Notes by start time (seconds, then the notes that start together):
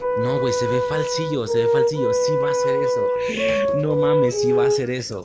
0.00 B4
1.46 A#4
1.93 B4
3.36 C#5
3.86 B4
4.31 G#4